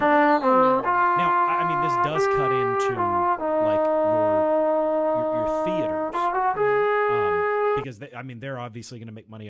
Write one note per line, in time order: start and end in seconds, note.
0.00 0.41 D4
0.41 0.83 C4
0.84 2.10 F4
2.14 2.96 G4
2.96 3.39 F4
3.39 6.13 D#4
6.13 6.34 F4
6.34 6.55 F#4
6.56 7.82 G#4